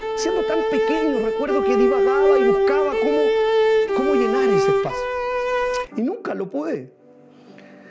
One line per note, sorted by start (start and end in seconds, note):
0.00 1.46 A4
1.46 2.91 G4
2.91 3.88 A4
3.88 4.86 G4
4.88 5.87 B4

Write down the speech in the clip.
Siendo tan pequeño, recuerdo que divagaba y buscaba cómo, cómo llenar ese espacio. Y nunca lo pude